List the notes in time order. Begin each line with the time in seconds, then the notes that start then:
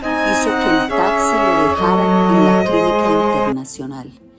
0.00 C4 D#4 D#5 G#5
0.45 F#5
0.88 C#4 G#4 C#5 E5
1.75 F#3 A4 D#5
2.63 G#3 G#4 C5